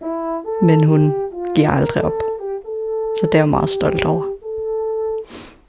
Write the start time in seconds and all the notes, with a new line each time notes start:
0.01 E4
0.44 A4
0.87 G4
1.31 F4
1.75 A#4
1.95 A4
2.39 G4
2.64 A4
3.50 G4
4.41 A4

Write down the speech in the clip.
men hun giver aldrig op. Så det er jeg meget stolt over.